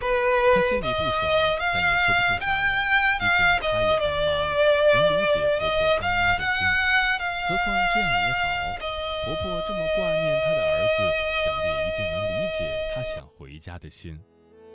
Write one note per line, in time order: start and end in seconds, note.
0.01 0.81 B4
0.82 1.59 D#5
1.59 2.39 F5
2.40 3.19 G5
3.19 3.59 F5
3.61 3.99 D#5
3.99 5.59 D5
5.59 5.99 D#5
6.01 6.39 F5
6.39 7.19 F#5
7.19 8.79 F5
8.80 13.20 D#5